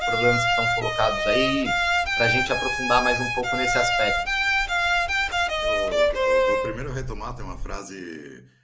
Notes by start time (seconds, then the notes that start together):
0.00 F5
0.81 D#5
1.65 F5
2.05 G5
2.49 G#5
3.43 F5
4.25 G5
4.68 F5
5.08 G5
5.31 F5
5.48 D#5
5.91 D5
6.14 C5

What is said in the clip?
problemas que estão colocados aí, para a gente aprofundar mais um pouco nesse aspecto. Eu, eu vou primeiro retomar, tem uma frase